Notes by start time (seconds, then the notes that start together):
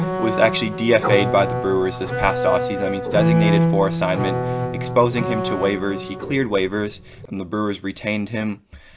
0.00 F#3
1.07 B2
2.09 B3
3.14 E3
4.15 B2
5.17 F#3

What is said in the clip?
was actually DFA'd by the Brewers this past offseason. That means designated for assignment, exposing him to waivers. He cleared waivers, and the Brewers retained him.